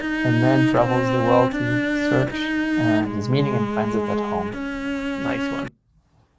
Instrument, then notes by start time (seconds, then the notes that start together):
cello
0.00 D#4
0.77 C4
1.51 D4
2.30 D#4
3.04 G#3
4.53 C#4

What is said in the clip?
a man travels the world to search uh, his meaning and finds it at home. Nice one.